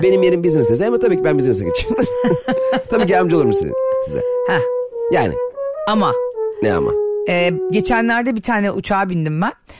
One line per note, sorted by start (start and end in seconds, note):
0.00 0.41 B4
0.43 0.81 A#4
0.81 1.62 F#4
1.62 1.83 B4
1.83 2.03 A4
2.03 2.43 B4
2.44 2.85 C5
2.87 3.08 B4
3.08 3.27 A4
3.27 3.68 G4
3.68 4.08 C5
4.08 4.90 B4
4.91 5.30 A#4
5.30 5.50 B4
5.54 5.74 C#5
5.74 5.94 D#5
5.94 6.34 B4
6.34 6.54 A4
6.54 7.35 G#4
7.35 8.17 F#4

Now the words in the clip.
Benim yerim business dese ama tabii ki ben business'e geçeyim. tabii ki yardımcı olurum size. size. Heh. Yani Ama ne ama. e, geçenlerde bir tane uçağa bindim ben.